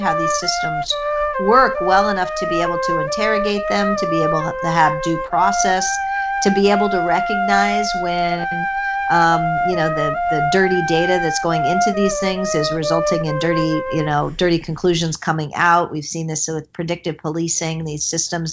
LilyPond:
\new Staff \with { instrumentName = "flute" } { \time 4/4 \tempo 4 = 136 d''4 f''4 d''4 c''4 | d''4 dis''4 c''4 d''4 | dis''4 d''4 c''2 | f''4 g''2 f''4~ |
f''2. g''4~ | g''4 f''4 dis''4 f''4 | g''2 f''4 dis''8 d''8 | dis''4 d''4 c''2 | }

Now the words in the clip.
how these systems work well enough to be able to interrogate them, to be able to have due process, to be able to recognize when um, you know the the dirty data that's going into these things is resulting in dirty you know dirty conclusions coming out we've seen this with predictive policing these systems